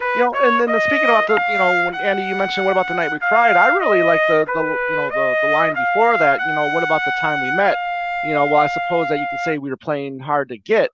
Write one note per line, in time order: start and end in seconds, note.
0.00 0.31 B4
0.33 0.65 C#5
0.66 1.28 D#5
1.28 1.92 F5
1.92 3.20 F#5
3.21 3.80 F5
3.80 4.44 D#5
4.47 5.09 B4
5.09 5.73 D#5
5.75 6.38 F5
6.38 7.64 F#5
7.64 9.55 F5